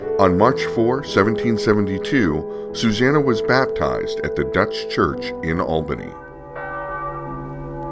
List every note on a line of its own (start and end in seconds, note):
0.00 1.02 A3
1.06 3.05 G#3
3.05 5.08 A3
5.10 6.09 B3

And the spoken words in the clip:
On March 4, 1772, Susanna was baptized at the Dutch Church in Albany.